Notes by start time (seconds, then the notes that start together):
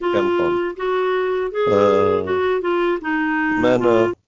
0.00 F4
0.76 F#4
1.51 G#4
2.24 F#4
2.61 F4
3.01 D#4
3.77 F4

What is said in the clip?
15. Eh, men